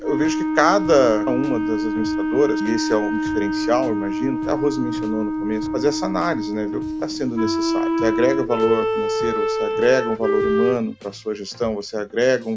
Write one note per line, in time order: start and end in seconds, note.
0.00 7.34 D#4
7.34 8.47 E4
8.47 10.17 A4
10.20 10.77 G4